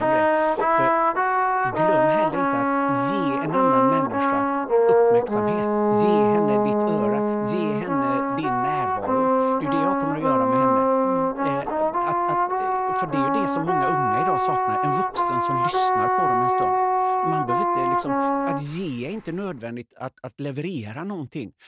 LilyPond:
\new Staff \with { instrumentName = "trombone" } { \time 4/4 \tempo 4 = 103 dis'4 e'4 fis'4 dis'4 | cis'2 c'4 cis'4 | ais4 gis2.~ | gis4. cis'4 fis'4 c'8~ |
c'8 cis'4 c'2 cis'8 | dis'8 f'4 fis'4 cis'4 fis'8~ | fis'2 f'4 fis'4~ | fis'2 f'4 cis'4 | }